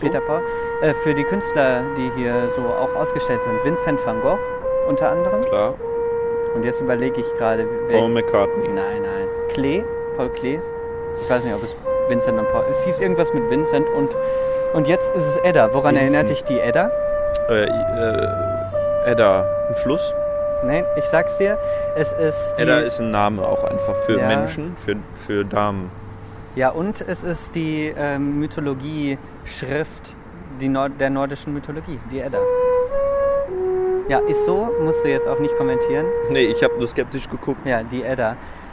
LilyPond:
\new Staff \with { instrumentName = "horn" } { \time 4/4 \tempo 4 = 52 ais'2 b'2 | c''4 ais'2.~ | ais'2~ ais'16 c''4 ais'8.~ | ais'16 c''2 d''4 e''8.~ |
e''16 d''2.~ d''8.~ | d''16 cis''4 a'2~ a'8.~ | a'1 | b'8 cis''8 fis'8 gis'8 ais'2 | }